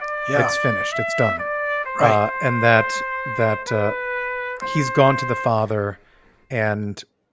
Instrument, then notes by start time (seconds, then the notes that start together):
trumpet
0.00 D5
0.91 E5
1.38 D5
1.85 C5
3.66 B4
4.61 C5